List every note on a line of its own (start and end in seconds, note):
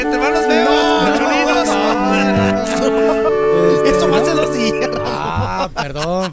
0.00 2.61 D4
0.00 0.96 D4
0.00 1.30 A4
0.00 1.97 F#5
0.96 1.29 C#4
1.30 1.63 B3
1.30 2.61 B4
1.65 1.97 A3
1.97 2.57 G3
1.97 3.26 E5
2.57 3.22 A3
2.57 3.26 C#4
2.57 5.22 A4
3.26 5.22 D3
3.26 5.22 F#4
3.26 5.21 D5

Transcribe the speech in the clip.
entre más los veo, No, no, no, no, no, no. Este, Eso fue ¿no? hace dos días. Ah, perdón,